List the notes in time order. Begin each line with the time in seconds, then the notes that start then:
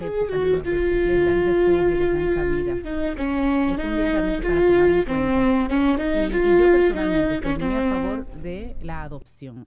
0.00 G#4
0.28 F#4
0.64 F4
2.84 D#4
3.17 C#4
3.77 D#4
4.43 F4
5.06 C4
5.69 C#4
5.97 D#4
6.32 F4
6.93 D#4
7.43 C#4
7.59 C4